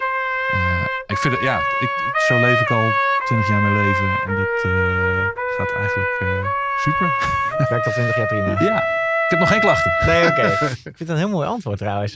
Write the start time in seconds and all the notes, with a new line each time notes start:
0.00 C5
1.10 C#5
2.13 D#5
2.66 C#5
3.20 C5
4.28 A#4
5.36 B4
6.43 C#5
7.50 D#5
8.55 E5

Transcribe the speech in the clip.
Uh, ik vind het, ja, ik, zo leef ik al 20 jaar mijn leven en dat uh, gaat eigenlijk uh, super. Werkt al 20 jaar prima. Ja, ik heb nog geen klachten. Nee, oké. Okay. ik vind het een heel mooi antwoord trouwens.